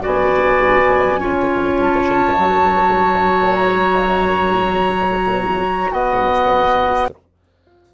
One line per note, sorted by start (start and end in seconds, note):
0.00 1.18 B3
0.00 1.18 F#4
0.00 1.19 D5
0.00 1.80 G#5
1.18 2.36 C#4
1.18 2.37 F4
1.18 5.90 C#5
1.80 3.56 A5
2.37 5.90 F#3
2.37 7.08 F#4
3.56 5.91 A#5
5.91 7.08 B3
5.91 7.08 D#5
5.91 7.08 F#5